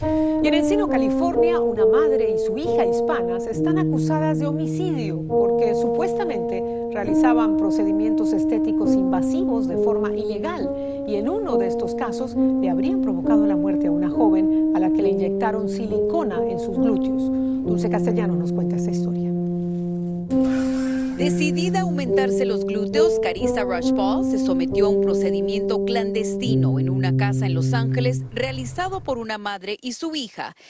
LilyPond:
\new Staff \with { instrumentName = "tuba" } { \time 4/4 \tempo 4 = 68 dis'8 d'8 c'8 ais8 a4 ais4 | dis2 ais2 | dis'2 c'4 gis4 | cis'4 ais4 c'4 d'4 |
dis'4 g4 gis8 ais8 c'4 | f2. c'4 | f4 g4 a8 b8 c'4 | g2 c2 | }